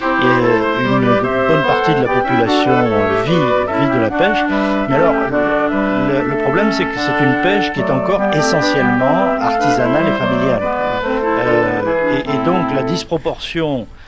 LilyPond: <<
  \new Staff \with { instrumentName = "flute" } { \time 4/4 \tempo 4 = 147 c''2 d''4 e''4 | fis''4 g''4 fis''4 e''4 | d''4 e''4 fis''4 e''4~ | e''4 d''4 e''2~ |
e''4 fis''2 d''4~ | d''2 e''4 f''4 | e''4 d''2 c''4 | b'2 a'2 | }
  \new Staff \with { instrumentName = "oboe" } { \time 4/4 g'4 a'8 c''4 b'8 c''4~ | c''4 d''8 e''8 a'8 b'8 cis''4 | b'4 a'8 g'8 fis'4 b'4 | a'8 g'8 fis'4 b'4 a'4~ |
a'1 | g'2. a'8 b'8 | c''2 b'4. a'8~ | a'4 gis'4 e'2 | }
  \new Staff \with { instrumentName = "clarinet" } { \time 4/4 e'2 g'2 | a'4 g'8 e'8 fis'8 a'4 g'8 | fis'4 e'4 d'2 | cis'4 d'2. |
cis'4 d'2 a4 | b8 c'8 d'8 b8 c'4. d'8 | e'4 a4 b4 c'8 e'8 | f'8 b8 e'8 d'8 c'2 | }
  \new Staff \with { instrumentName = "bassoon" } { \time 4/4 c'8 b8 a4 g4 c'4 | b8 a8 b8 cis'8 d'4 a4 | b4 cis'4 d'4 g4 | a4 d4 g4 a4~ |
a4 d2 fis4 | g8 a8 b8 g8 c'8 b8 a4~ | a8 g8 fis4 gis4 a4 | d4 e4 a,2 | }
>>